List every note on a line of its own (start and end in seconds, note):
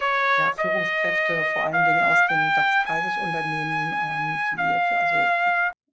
0.00 0.54 C#5
0.57 1.71 D#5
1.72 2.28 F5
2.28 2.85 G5
2.85 4.57 G#5
4.57 5.71 F5